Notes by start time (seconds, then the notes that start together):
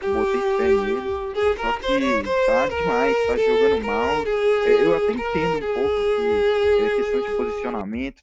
0.01 G4
1.34 G#4
1.57 A#4
1.82 C5
2.00 C#5
2.25 C5
2.69 A#4
3.36 A4
3.83 A#4
4.25 G#4
5.17 A#4
5.61 G#4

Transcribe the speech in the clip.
botei fé nele. Só que tá demais, tá jogando mal. é, eu até entendo um pouco que é questão de posicionamento,